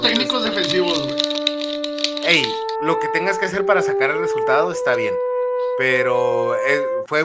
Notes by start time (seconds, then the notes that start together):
0.00 D4
2.34 A4
3.55 G4
4.11 A4
4.71 B4
5.88 C5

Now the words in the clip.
técnicos defensivos, güey. Ey, lo que tengas que hacer para sacar el resultado está bien. Pero eh, fue